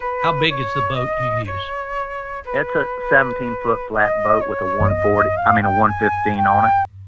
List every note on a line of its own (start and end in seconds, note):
0.00 0.48 B4
0.49 0.94 C#5
0.94 1.43 D#5
1.46 2.43 C#5
2.45 3.91 B4
3.93 4.40 D#5
4.40 4.88 C#5
4.88 5.36 D#5
5.36 5.61 F5
5.61 5.85 G5
5.87 6.36 G#5
6.37 6.85 G5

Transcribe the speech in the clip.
How big is the boat you use? It's a 17 foot flat boat with a 140. I mean a 115 on it.